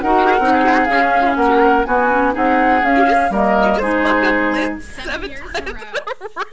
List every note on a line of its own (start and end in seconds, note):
0.00 0.39 D#4
0.00 0.39 F#4
0.00 0.51 A#4
0.00 0.85 F#5
0.39 0.88 C4
0.39 0.88 D#4
0.51 1.37 G#4
0.85 1.36 C#4
0.85 1.86 C#4
0.85 1.33 F5
1.35 1.84 A#3
1.35 1.86 A#4
1.35 1.84 F#5
1.84 2.35 B3
1.84 2.09 B3
1.84 2.33 F#4
1.84 2.33 G#5
2.09 2.32 C#4
2.32 2.82 C4
2.32 2.80 D#4
2.32 3.31 G#4
2.32 2.84 F#5
2.82 3.30 C#4
2.82 3.31 C#4
2.82 3.33 F5
3.30 3.79 G3
3.30 3.79 A#3
3.30 3.80 A#4
3.30 3.78 D#5
3.78 4.77 G#3
3.78 4.79 D#4
3.78 4.79 G#4
3.78 4.76 C5